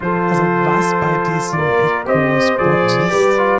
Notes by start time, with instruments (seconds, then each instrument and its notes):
0.00 tuba F3, trombone F4, horn A4, trumpet C5
1.51 tuba A#3, horn A#4, trumpet D5
2.05 tuba C4, trombone G4, horn C5, trumpet D#5
2.57 tuba F3, trombone G#4, trumpet D5
3.08 tuba G3, trombone G4, horn B4
3.37 trombone F4